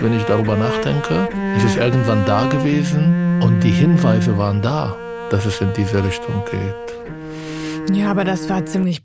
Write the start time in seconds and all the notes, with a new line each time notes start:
0.00 A#3
0.47 A3
0.87 A#3
1.32 G3
1.78 C4
2.69 F3
4.40 A#3
7.08 D#3